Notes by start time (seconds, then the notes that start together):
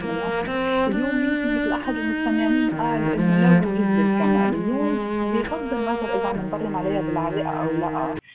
0.00 A#3
0.46 C4
0.91 D4
1.83 D#4
2.71 D#3
3.17 F3
3.64 G3
4.53 G#3
5.47 A#3
6.35 D#3